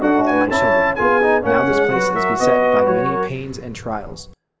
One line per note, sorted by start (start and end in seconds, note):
0.00 0.47 D4
0.00 0.47 F#4
0.00 0.24 A4
0.00 0.25 F#5
0.25 0.48 B4
0.25 0.49 G#5
0.48 0.98 C#4
0.48 0.97 E4
0.48 0.96 C#5
0.48 0.95 A5
0.95 1.43 B3
0.95 1.21 F4
0.95 1.43 G#4
0.95 1.42 G#5
1.22 1.42 D#4
1.42 1.67 A#3
1.42 1.89 C#4
1.42 1.90 C#5
1.42 2.14 F#5
1.69 1.91 G#3
1.89 2.38 F#3
1.89 3.31 F#4
1.89 2.14 B4
2.14 2.37 A#4
2.14 2.38 E5
2.38 2.86 B3
2.38 3.08 B4
2.38 2.86 D#5
2.86 3.33 F#3
2.86 3.33 C#5
3.08 3.32 A#4